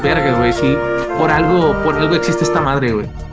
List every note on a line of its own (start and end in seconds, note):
0.00 0.54 F3
0.00 1.61 F4
0.00 0.53 A4
0.00 0.55 F5
0.55 1.07 A#3
0.55 1.08 A#4
0.55 1.08 D5
1.07 1.60 A3
1.07 1.60 C5
1.07 1.59 F5
1.59 1.88 G3
1.59 2.13 G4
1.59 2.40 A#4
1.59 2.12 D#5
1.88 2.12 A3
2.12 2.65 A#3
2.12 2.65 F4
2.12 2.65 D5
2.41 2.65 A4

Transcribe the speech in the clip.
verga, güey, sí. Por algo, por algo existe esta madre, güey.